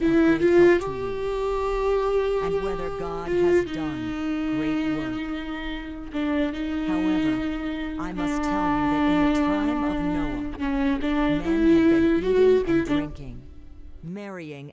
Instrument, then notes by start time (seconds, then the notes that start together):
viola
0.00 E4
0.40 F4
0.79 G4
3.26 F4
3.66 D#4
6.12 D4
6.53 D#4
8.15 D4
10.58 C#4
11.01 D4
11.45 E4
12.22 F#4
12.66 E4
12.88 D4